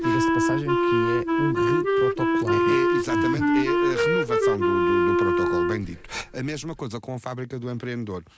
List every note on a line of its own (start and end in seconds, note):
0.00 0.61 E4
0.65 1.24 F4
1.24 1.53 E4
1.53 1.83 F4
1.83 2.13 G4
2.16 2.44 E4
2.44 3.05 F4
3.05 3.36 E4
3.37 3.64 D4
3.64 3.94 F4
3.94 4.25 A#4
4.28 4.40 A4
4.40 4.56 G4
4.58 5.79 F4